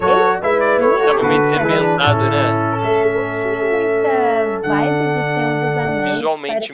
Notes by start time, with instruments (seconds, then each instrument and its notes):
0.00 tuba F#3, trombone F#4, horn A4, trumpet C#5
0.41 tuba G#3, trombone E4, horn B4, trumpet E5
0.59 trumpet D5
0.80 tuba A3, trumpet C#5
0.98 trombone F#4, horn A4
1.10 trombone G4
1.20 tuba D3, trombone F#4, trumpet B4
1.60 tuba E3, trombone E4, horn G#4
1.81 trombone D4
1.99 trombone C#4, horn E4, trumpet A4
2.05 tuba A2
2.82 tuba A3, horn A4, trumpet E5
4.62 tuba D3, trombone D4, trumpet F#5
5.84 tuba D4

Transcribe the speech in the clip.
Eles não tinham. Tava muita... meio desambientado, né? É, não tinha muita vibe de Senhor dos Anéis. Visualmente Pare...